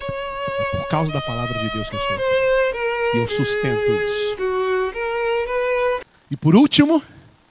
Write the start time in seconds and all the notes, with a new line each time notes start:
0.00 C#5
1.08 D#5
1.91 C#5
2.17 C5
2.72 A#4
3.28 G#4
4.38 F#4
4.93 A#4
5.46 B4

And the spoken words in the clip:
É por causa da palavra de Deus que eu estou aqui. E eu sustento isso. E por último,